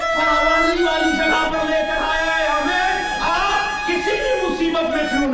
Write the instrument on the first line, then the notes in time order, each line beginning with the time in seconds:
violin
0.00 E5
0.76 F#5
1.53 G#5
4.90 F#5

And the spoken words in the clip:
فراوانی والی جگہ پر لے کر آیا ہے آمین آپ کسی بھی مصیبت میں کیوں